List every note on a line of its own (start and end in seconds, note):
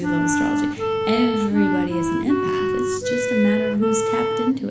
0.00 0.75 D4
0.76 1.51 A4
1.51 1.87 D4
1.87 2.25 E4
2.26 3.01 F#4
3.01 3.76 B4
3.79 4.52 A4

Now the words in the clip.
you love astrology. Everybody is an empath. It's just a matter of who's tapped into